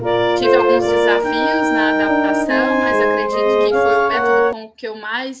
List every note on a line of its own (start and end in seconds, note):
0.00 0.41 A#3
0.00 1.21 F4
0.00 0.41 A#4
0.00 0.40 D5
0.40 0.82 A3
0.40 0.80 C5
0.40 0.82 C5
0.80 1.24 A#3
0.80 2.48 A#4
0.80 1.22 D5
1.21 3.26 D#4
1.21 2.06 D#4
1.21 2.46 G5
2.07 2.47 D4
2.47 2.88 C4
2.47 3.71 C5
2.47 3.29 G#5
2.91 3.72 G#3
3.31 4.11 G#4
3.31 3.70 D#5
3.70 4.13 C#4
3.70 4.53 C#5
3.70 4.11 F5
4.11 4.53 A#3
4.11 4.52 A#4
4.11 4.52 F#5